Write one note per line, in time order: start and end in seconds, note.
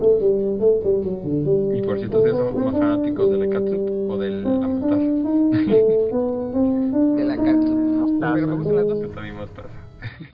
0.00 0.20 A3
0.20 0.59 G3
0.59 0.80 A3
0.83 1.04 G3
1.04 1.23 F#3
1.23 1.44 D3
1.44 2.07 G3
2.11 2.31 A3
2.31 2.52 B3
2.55 2.73 C4
2.73 3.15 D4
3.17 4.43 G3
4.44 4.82 C4
4.82 5.24 D4
5.24 5.66 D#4
5.69 6.11 A3
6.11 6.53 B3
6.53 6.92 C4
6.92 7.35 D4
7.37 8.20 D#4
8.20 8.62 D#3
8.64 9.06 G#3